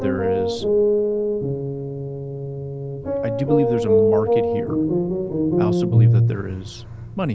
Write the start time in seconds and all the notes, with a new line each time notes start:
0.00 C4
0.18 A#3
0.61 G#3
1.41 C#3
3.04 C#4
3.47 A#3
3.86 A3
4.25 A#3
4.67 D#3
4.89 F3
5.09 F#3
5.30 D#3
5.50 F3
5.89 A#2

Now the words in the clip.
there is I do believe there's a market here. I also believe that there is money